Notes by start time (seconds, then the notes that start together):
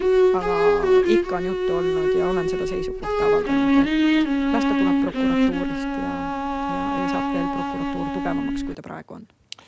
0.00 F#4
0.41 G#4
0.82 F#4
1.03 F4
1.23 F#4
3.03 G#4
3.46 C#4
3.85 D#4
4.25 C#4
5.14 C4
5.52 C#4